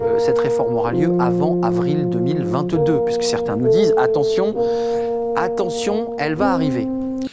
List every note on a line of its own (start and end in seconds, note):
0.00 0.90 A#3
0.90 2.72 F3
2.73 3.61 A#3
3.61 4.52 A3
4.55 6.36 A#3
6.39 7.27 C4